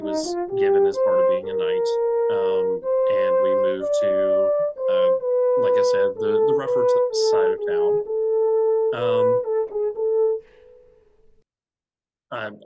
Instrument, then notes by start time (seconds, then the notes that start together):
horn
0.00 D#4
0.24 F4
0.48 G4
0.93 C5
1.43 A#4
2.82 C5
3.80 D5
4.76 C5
5.19 B4
6.16 A4
6.63 B4
7.10 A4
7.57 G#4
8.06 A4
8.97 B4
9.44 A4
9.71 G#4
9.95 A4